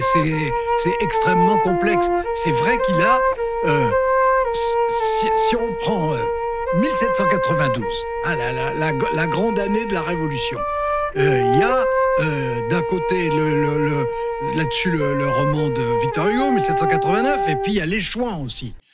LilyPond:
\new Staff \with { instrumentName = "flute" } { \time 4/4 \tempo 4 = 108 c''8 ais'4. a'4 f'4 | ais'4 c''4 ais'4 c''4 | ais'4 a'4 ais'2 | c''2 ais'2~ |
ais'2. d''4 | g'4 c''4 ais'2~ | ais'2. c''4 | ais'4 gis'8 g'2~ g'8 | }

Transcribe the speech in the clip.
c'est c'est extrêmement complexe. C'est vrai qu'il a, euh, si, si on prend euh, 1792, hein, la, la, la, grande année de la Révolution. Euh, Il y a euh, d'un côté le, le, le- là-dessus le, le roman de Victor Hugo, 1789, et puis il y a Les Chouans aussi.